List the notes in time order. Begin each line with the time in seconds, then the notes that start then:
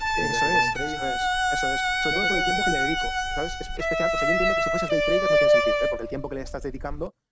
0.00 A5
0.75 F#5
3.80 E5
4.89 D5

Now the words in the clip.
Eso es, eso es, eso es. Sobre todo por el tiempo que le dedico, ¿sabes? Es especial, o sea, yo entiendo que si fueses day trader no tiene sentido, ¿eh? porque el tiempo que le estás dedicando